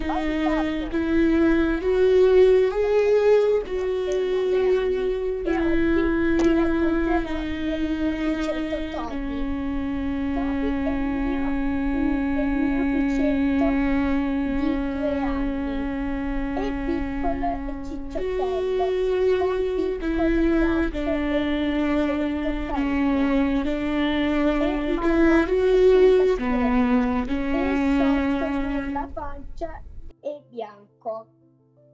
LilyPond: \new Staff \with { instrumentName = "viola" } { \time 4/4 \tempo 4 = 66 dis'4 e'4 fis'4 gis'4 | fis'2 e'2 | dis'2 cis'2~ | cis'1~ |
cis'1 | fis'2 e'4 d'4~ | d'4 cis'4 d'4. e'8 | fis'4 b4 cis'2 | }